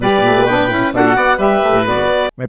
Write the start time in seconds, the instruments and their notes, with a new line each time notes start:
0.00 bassoon G3, saxophone G4, oboe B4, clarinet D5
0.25 bassoon A3
0.45 bassoon B3, saxophone D4, clarinet G5
0.68 bassoon C#4, saxophone E4
0.92 bassoon D4, saxophone F#4, oboe A4, clarinet F#5
1.15 bassoon B3, oboe D5
1.37 bassoon G3, saxophone G4, oboe B4, clarinet E5
1.62 bassoon A3
1.84 bassoon B3, saxophone F#4, clarinet D5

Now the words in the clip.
distribuidores, entonces ahí eh, me